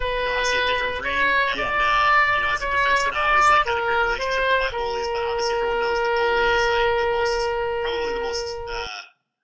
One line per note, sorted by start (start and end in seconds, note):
0.00 1.02 B4
1.03 1.55 C#5
1.57 2.59 D5
2.59 3.12 C#5
3.14 3.65 D5
3.65 4.17 A#4
4.18 4.70 C5
4.71 8.87 A#4